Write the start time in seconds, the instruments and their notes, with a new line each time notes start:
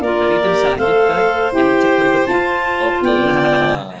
0.00 tuba A#3, clarinet F4 D5, violin A#4
0.43 clarinet G4
0.77 tuba A3, clarinet A4 F5, violin C5
1.52 tuba E4, clarinet G4 G5
2.26 tuba F4, clarinet F4 A5
3.01 tuba B3, violin D5, clarinet G5